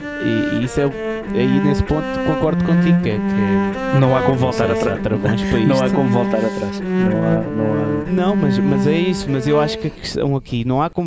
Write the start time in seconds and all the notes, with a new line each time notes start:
0.00 D4
0.65 A#3
0.91 A3
1.26 G3
1.88 C4
2.47 F3
3.13 G3
3.74 C4
4.03 B3
4.33 A3
4.97 G3
6.80 F#3
7.12 E3
7.44 D3
8.06 G3
9.27 A3